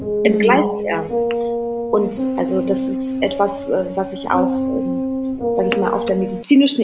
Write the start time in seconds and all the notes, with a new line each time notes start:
0.00 G#3
1.09 A#3
2.16 C4
3.22 C#4
4.31 C4
5.40 A#3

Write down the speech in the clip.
Entgleist mhm. er? Und also das ist etwas, äh, was ich auch, ähm, sage ich mal, auf der medizinischen